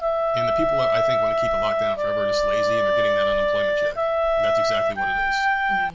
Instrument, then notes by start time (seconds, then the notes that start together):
clarinet
0.00 E5
1.96 D5
3.95 E5
4.94 G5